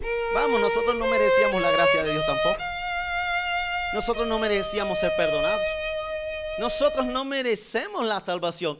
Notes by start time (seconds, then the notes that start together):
0.02 A#4
1.01 C5
1.52 C#5
2.05 D#5
2.59 F5
4.13 D#5